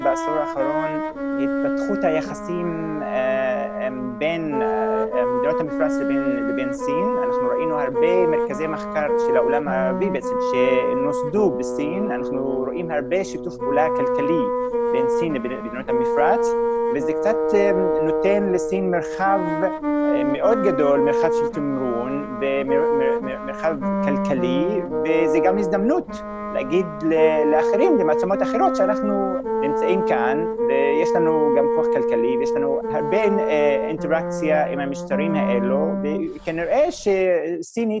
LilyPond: \new Staff \with { instrumentName = "bassoon" } { \time 4/4 \tempo 4 = 53 e'8 dis'8 cis'4 gis2 | a8 b8 cis'4 b4 ais8 gis8 | ais8 fis8 b4 b,2 | b4 ais8 gis8 ais4 dis4~ |
dis4 dis'8 d'8 c'8 ais8 gis4 | ais8 gis8 g8 f8 dis4 gis4 | ais4 c'4 a4 ais4~ | ais4 a4 f4 g4 | }